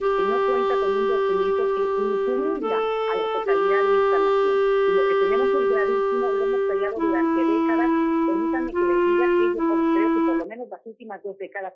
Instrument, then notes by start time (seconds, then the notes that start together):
clarinet
0.00 G4
2.60 A4
3.45 G4
6.96 E4
8.72 F4
9.55 E4